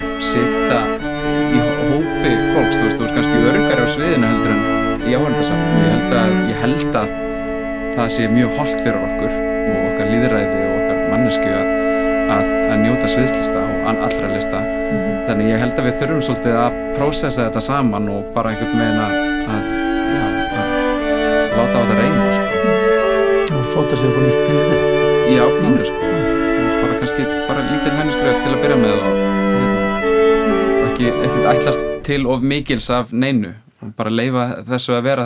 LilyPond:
<<
  \new Staff \with { instrumentName = "violin" } { \time 4/4 \tempo 4 = 60 e''4 fis''4 g''4 fis''4 | e''4 fis''2 e''4~ | e''1~ | e''1~ |
e''2~ e''8 fis''4 g''8~ | g''4 fis''8 e''2 d''8~ | d''2 e''4 fis''4~ | fis''4 e''2 d''4 | }
  \new Staff \with { instrumentName = "violin" } { \time 4/4 a'1~ | a'1~ | a'1~ | a'1~ |
a'1~ | a'8 d''2 cis''4 a'8~ | a'1 | b'2 a'8 g'8 fis'4 | }
  \new Staff \with { instrumentName = "viola" } { \time 4/4 cis'4 d'4 e'4 d'4 | cis'4 d'2 cis'4~ | cis'1~ | cis'1~ |
cis'2~ cis'8 d'4 e'8~ | e'8 d'4 b'4 a'8 g'8 fis'8~ | fis'2 e'4 d'4~ | d'2 cis'4 a4 | }
  \new Staff \with { instrumentName = "cello" } { \time 4/4 a4 d4 cis4 d4 | a,4 d8 e8 fis8 d8 a4~ | a1~ | a1~ |
a2~ a8 d'4 cis'8~ | cis'8 b8 a8 g4 a4 d8~ | d2 cis'4 d'8 cis'8 | b8 a8 g4 a4 d4 | }
>>